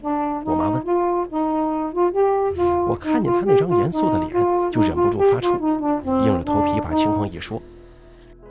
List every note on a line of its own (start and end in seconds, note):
0.00 0.42 D4
0.42 0.83 D#4
0.83 1.26 F4
1.28 1.92 D#4
1.92 2.11 F4
2.11 2.53 G4
2.53 2.96 F4
3.02 3.23 D#4
3.23 3.43 F4
3.43 3.64 G4
3.65 3.86 F4
3.90 4.29 D#4
4.29 4.71 F4
4.71 4.93 D#4
4.93 5.14 F4
5.15 5.37 G4
5.38 5.59 F4
5.59 5.79 D#4
5.79 6.01 D4
6.03 6.43 C4
6.43 6.86 D4
6.87 7.30 D#4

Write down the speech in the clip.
我妈问。我看见他那张严肃的脸，就忍不住发怵，硬着头皮把情况一说。